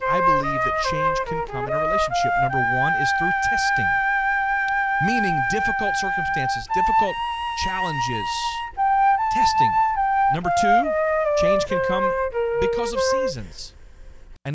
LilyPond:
\new Staff \with { instrumentName = "flute" } { \time 4/4 \tempo 4 = 144 c''4 dis''4 c''4 ais'8 gis'8 | dis''4 f''4 g''2~ | g''1~ | g''1 |
a''4 ais''2.~ | ais''4 g''4 a''2 | g''4 f''4 dis''4 d''4 | c''4. ais'4. c''4 | }